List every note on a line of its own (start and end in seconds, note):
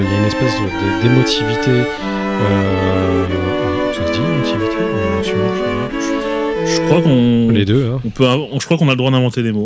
0.00 0.68 C4
0.00 0.65 D#4
0.00 0.66 C5
0.00 0.65 A5
0.65 1.34 E4
0.65 1.00 A#4
0.65 1.31 G5
0.72 1.34 C#4
1.00 1.97 A4
1.34 1.99 D4
1.34 2.64 D4
1.34 1.99 F#5
1.99 2.64 G3
1.99 2.64 B4
1.99 3.29 E5
2.64 3.29 A3
2.64 3.28 C#4
2.64 2.97 A4
2.99 3.29 G4
3.28 3.95 B3
3.28 3.93 D4
3.28 3.93 F#4
3.28 4.58 D5
3.93 4.60 G#3
3.93 4.59 B3
3.93 5.24 E4
4.58 5.56 A3
4.58 4.90 A3
4.58 5.23 C#5
4.90 5.23 G3
5.24 5.57 F#3
5.24 5.89 F#4
5.24 5.90 D5
5.57 5.90 G#3
5.57 5.89 B3
5.89 6.56 A3
5.89 6.22 C#4
5.89 6.22 E4
5.89 6.53 C#5
6.22 6.56 D4
6.22 7.20 A4
6.53 7.21 E3
6.53 7.21 E4
6.53 7.18 B4